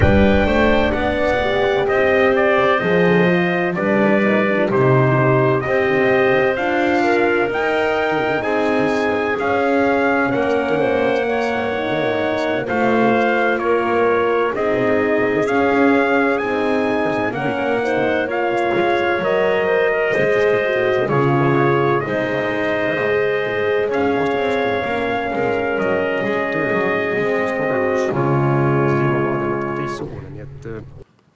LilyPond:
<<
  \new Staff \with { instrumentName = "trumpet" } { \time 4/4 \tempo 4 = 64 g''4 fis''4 dis''8 d''8 dis''4 | d''4 c''4 dis''4 f''4 | g''4 gis''4 f''4 fis''4~ | fis''4. f''4 cis''4 dis''8~ |
dis''8 f''4 gis''4 fis''4 f''8~ | f''8 dis''2 cis''4 dis''8~ | dis''4. f''2 dis''8~ | dis''2 cis''2 | }
  \new Staff \with { instrumentName = "clarinet" } { \time 4/4 b'8 c''8 d''4 c''2 | b'4 g'4 c''4. ais'8~ | ais'4 gis'2 ais'8 c''8 | cis''4. c''4 ais'4 gis'8~ |
gis'2~ gis'8 ais'8 c''8 cis''8~ | cis''4 c''16 ais'16 c''4 gis'4 c''8~ | c''4. cis''4. ais'4 | gis'4. fis'8 f'2 | }
  \new Staff \with { instrumentName = "horn" } { \time 4/4 d'4. g'4. gis'8 f'8 | d'8 dis'16 d'16 dis'4 g'4 f'4 | dis'2 cis'2 | ais8 dis'4 f'2 dis'8~ |
dis'8 cis'4 dis'4 cis'8 dis'8 f'8~ | f'8 ais'4 gis'8 fis'8 f'4 dis'8~ | dis'8 gis'2 cis'4.~ | cis'4 c'4 gis2 | }
  \new Staff \with { instrumentName = "double bass" } { \time 4/4 g8 a8 b4 c'4 f4 | g4 c4 c'4 d'4 | dis'4 c'4 cis'4 ais4~ | ais4. a4 ais4 c'8~ |
c'8 cis'4 c'4 ais4. | gis8 fis4 gis4 cis4 gis8~ | gis4. cis'8 c'8 ais8 gis8 fis8 | gis8 fis8 gis4 cis2 | }
>>